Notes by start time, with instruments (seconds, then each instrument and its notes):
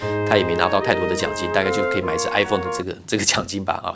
0.00 tuba G#2, trombone D#4, horn G#4, trumpet C5
0.40 tuba G#3
0.61 trumpet C#5
0.78 tuba G3, horn A#4, trumpet D#5
1.19 tuba G#3, horn G#4, trumpet C5
1.61 tuba A3, trombone C4, horn C5, trumpet F5
2.01 tuba A#3, trombone F4, horn A#4, trumpet C#5
2.44 trombone F#4
2.64 trombone F4